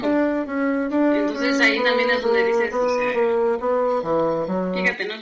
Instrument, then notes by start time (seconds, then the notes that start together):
bassoon
0.01 D4
0.46 C#4
0.90 D4
1.33 C#4
1.75 B3
2.22 A#3
2.71 B3
3.13 A#3
3.60 B3
4.03 E3
4.47 F#3